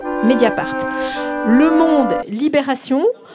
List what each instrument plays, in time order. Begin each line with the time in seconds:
0.00 bassoon D4, clarinet F4, saxophone B4, flute G5
0.54 bassoon C4, clarinet D#4, saxophone C5
1.12 bassoon B3, clarinet D4, saxophone D5
1.67 flute F5